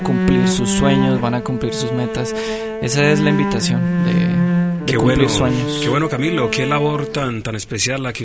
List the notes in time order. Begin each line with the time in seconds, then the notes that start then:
0.00 F#3
0.56 G3
1.21 A3
2.98 G3
3.60 F3
4.78 D3
5.99 A3